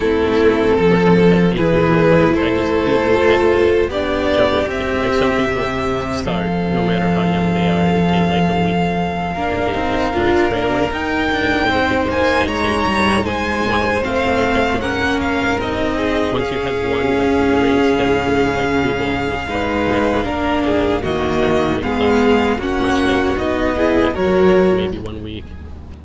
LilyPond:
<<
  \new Staff \with { instrumentName = "violin" } { \time 4/4 \tempo 4 = 77 a'2 b'4 c''4~ | c''4 d''4 e''2 | f''1~ | f''2 g''4. gis''8 |
ais''4 gis''4 f''4 fis''8 f''8 | dis''4 f''2.~ | f''2. dis''4 | f''4 fis''4 dis''4 cis''4 | }
  \new Staff \with { instrumentName = "violin" } { \time 4/4 e'4 a'4 gis'4 a'4~ | a'4 g'2. | a'1 | ais'2. c''4 |
cis''4 c''2 ais'4~ | ais'8 gis'2.~ gis'8~ | gis'4 b'4 ais'8 gis'8 fis'4 | gis'4 fis'4. gis'8 ais'4 | }
  \new Staff \with { instrumentName = "viola" } { \time 4/4 c'2 e'2 | f'4 d'4 c'2~ | c'1 | d'8 dis'8 f'8 d'8 dis'2~ |
dis'2 c'4 cis'4 | dis'4 cis'2.~ | cis'4 dis'4 d'4 ais4 | b4 cis'4 dis'8 e'8 fis'4 | }
  \new Staff \with { instrumentName = "cello" } { \time 4/4 a4 f4 e4 a4~ | a4 b4 c'4 c4 | f1 | ais8 c'8 d'8 ais8 dis'8 d'8 c'8 ais8 |
gis8 g8 gis4 a4 ais4 | c'4 cis'2 cis4~ | cis4 gis4 ais4 dis4 | gis4 ais4 b4 fis4 | }
>>